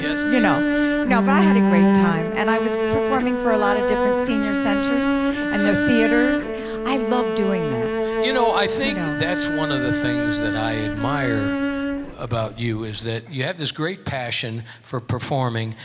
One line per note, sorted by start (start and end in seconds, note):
0.00 1.07 D4
1.07 2.13 G3
2.13 3.20 A3
3.21 4.27 B3
4.27 5.34 C#4
5.34 6.41 D4
6.42 8.83 A3
8.85 10.97 D4
10.97 12.04 C#4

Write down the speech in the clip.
Yes, You know. do. No, but I had a great time. And I was performing for a lot of different senior centers oh, and their theaters. I love doing that. You know, I think know. that's one of the things that I admire about you is that you have this great passion for performing.